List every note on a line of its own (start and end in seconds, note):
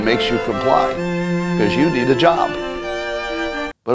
0.00 0.26 A3
0.00 0.46 A4
0.00 2.34 C5
0.07 0.50 F5
0.28 0.51 B3
0.50 0.96 C4
0.50 0.93 G4
0.50 0.96 E5
0.93 1.88 F3
0.93 3.24 F4
0.93 2.81 A5
1.89 2.10 F4
2.10 2.33 E4
2.34 2.59 D4
2.34 3.72 D5
2.60 2.78 C4
2.78 3.70 A#3
2.78 3.72 G5
3.29 3.52 E4
3.52 3.72 D4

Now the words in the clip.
makes you comply because you need a job. But